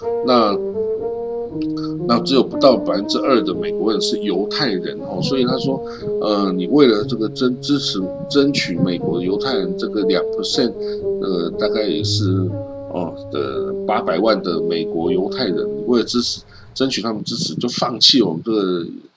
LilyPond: \new Staff \with { instrumentName = "tuba" } { \time 4/4 \tempo 4 = 120 ais4 g8 a8 ais4 dis4 | f4 d'4 dis'4 gis4~ | gis2 cis'8 b8 ais4 | gis2 cis2 |
cis'4. c'8 ais8 gis8 g4 | a4 ais8 gis8 g4 gis4 | gis,4 cis'2 g4~ | g4 gis4 g4 gis4 | }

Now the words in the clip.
那。那只有不到百分之二的美国人是犹太人哦，所以他说，呃，你为了这个争支持争取美国犹太人这个两 percent，呃，大概也是哦的八百万的美国犹太人，为了支持争取他们支持，就放弃我们这个